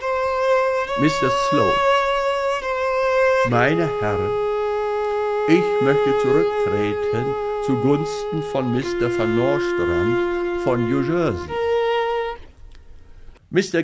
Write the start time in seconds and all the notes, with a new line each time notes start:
0.00 C5
0.87 C#5
2.62 C5
3.51 G#4
8.82 F4
11.47 A#4